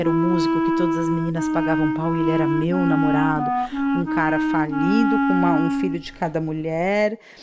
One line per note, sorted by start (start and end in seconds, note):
0.00 1.32 E4
1.32 1.99 D#4
1.99 2.65 E4
2.67 3.33 C#4
3.33 3.67 B3
3.71 4.02 C#4
4.02 4.67 D#4
4.67 6.00 C#4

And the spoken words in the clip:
era o músico, que todas as meninas pagavam pau e ele era meu namorado, um cara falido com uma, um filho de cada mulher,